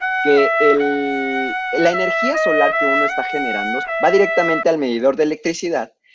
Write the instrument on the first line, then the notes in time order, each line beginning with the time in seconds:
trumpet
0.00 F#5
0.37 E5
0.79 F#5
1.93 E5
2.33 D#5
2.72 E5
3.09 F#5
3.87 E5